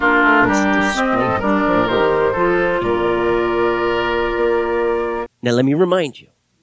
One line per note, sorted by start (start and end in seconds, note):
0.00 0.23 A#3
0.00 0.93 D4
0.00 0.47 F4
0.00 0.94 A#4
0.23 0.46 A3
0.47 0.94 G3
0.47 1.17 G4
0.93 1.40 C4
0.93 1.42 C4
0.93 1.41 D#5
1.19 1.39 A4
1.39 1.65 G3
1.39 1.88 D4
1.39 2.32 A#4
1.39 1.87 D5
1.66 1.87 F3
1.87 2.34 D#3
1.87 2.35 G4
1.87 2.80 C5
2.32 2.81 F3
2.32 5.26 F4
2.32 2.79 A4
2.80 4.34 A#2
2.80 5.26 A#4
2.80 5.26 D5
4.36 5.26 A#3